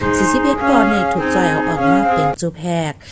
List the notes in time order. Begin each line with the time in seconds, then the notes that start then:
0.00 G#3 D#4 G#4 C5
0.59 C#4 F5
1.17 C4 D#4 G#5
1.75 C#4 F5
2.03 C4 G#4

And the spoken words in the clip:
41ก่อนในถูกจอยเอาออกมาเป็นจูแพก